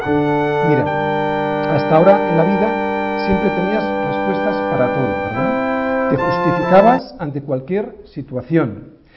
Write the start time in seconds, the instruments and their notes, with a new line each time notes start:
0.00 tuba D3, trombone D4, horn A4, trumpet F#5
0.82 tuba G3, horn A#4, trumpet G5
3.71 horn B4
5.33 tuba C4, trombone E4, horn C5
6.17 tuba F3, trombone F4, trumpet A5
6.62 trombone E4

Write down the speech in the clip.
Mira, hasta ahora en la vida siempre tenías respuestas para todo, ¿verdad? Te justificabas ante cualquier situación,